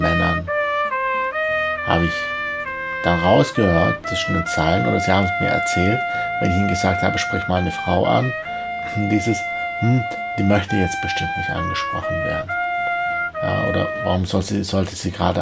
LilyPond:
\new Staff \with { instrumentName = "trumpet" } { \time 4/4 \tempo 4 = 135 dis''4 d''4 c''4 dis''4 | d''2 c''2 | d''4 e''4 f''2~ | f''1~ |
f''4 g''4 f''8 dis''8 f''4~ | f''1 | g''2 cis''4 dis''4 | f''2 dis''2 | }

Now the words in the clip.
Männern habe ich dann rausgehört zwischen den Zeilen oder sie haben es mir erzählt, wenn ich ihnen gesagt habe, sprich mal eine Frau an, dieses, hm, die möchte jetzt bestimmt nicht angesprochen werden. Ja, oder warum soll sie, sollte sie gerade